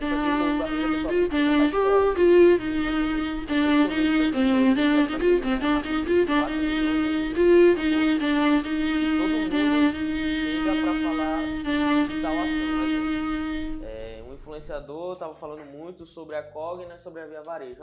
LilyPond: \new Staff \with { instrumentName = "viola" } { \time 4/4 \tempo 4 = 139 d'4. dis'4 f'8 d'4 | g'4 f'4 dis'2 | d'4 dis'4 c'4 d'8. dis'16 | f'8 c'8 d'8 dis'8 f'8 d'8 dis'4~ |
dis'4 f'4 dis'4 d'4 | dis'2 d'4 dis'4~ | dis'2. d'4 | dis'1 | }